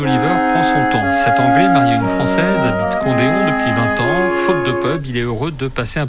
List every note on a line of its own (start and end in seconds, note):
0.00 0.98 C4
0.00 0.99 D#4
0.00 2.00 G#4
0.00 1.02 F#5
0.98 1.98 C#4
0.98 2.49 C#4
0.98 2.02 F5
2.00 3.00 F#3
2.00 3.00 A#4
2.00 4.03 D#5
2.49 2.74 C4
2.77 3.01 A#3
3.00 3.99 G#3
3.00 3.99 C4
3.00 5.02 G#4
3.99 4.99 C#3
3.99 4.99 F4
3.99 5.03 C#5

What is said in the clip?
Oliver prend son temps. Cet Anglais, marié à une Française, habite Condéon depuis 20 ans. Faute de pub, il est heureux de passer un